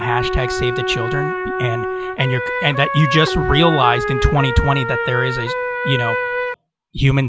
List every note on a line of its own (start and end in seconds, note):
0.00 2.18 F#4
2.18 2.72 B4
2.73 3.26 C#5
3.26 3.81 F#4
3.82 4.36 G#4
4.37 5.45 A#4
5.45 6.54 B4